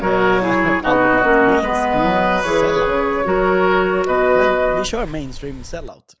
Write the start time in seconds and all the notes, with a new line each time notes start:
0.00 F#3 F#4 A#4 C#5
0.40 E4 G#4
0.80 B3 D#4 F#4 D#5
1.21 A#3 C#4
1.61 G#3 B3 B4
2.03 F#3
2.42 E3 G#4 C#5
2.85 C#3
3.24 F#3 F#4 A#4
4.05 B2 B4 D#5